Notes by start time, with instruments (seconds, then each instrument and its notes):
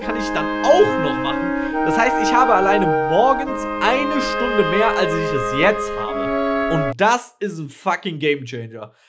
0.00 bassoon G#3, clarinet D#4, oboe C5, flute G#5
0.85 bassoon C4
1.26 bassoon C#4
1.72 bassoon D#4, oboe A#4, flute G5
2.61 bassoon D#3
3.45 bassoon G#3, oboe C5, flute D#5
4.33 clarinet G#4
6.06 bassoon C#4, oboe C#5, flute E5